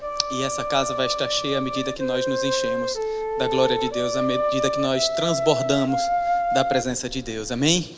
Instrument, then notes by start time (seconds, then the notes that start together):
flute
0.00 D5
1.98 C5
2.94 A4
3.90 D5
4.89 E5
5.86 F5